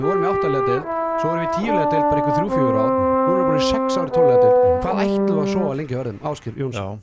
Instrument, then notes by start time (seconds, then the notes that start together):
trombone
0.00 G4
0.82 E4
1.65 D4
2.47 C4
4.08 B3
4.91 G3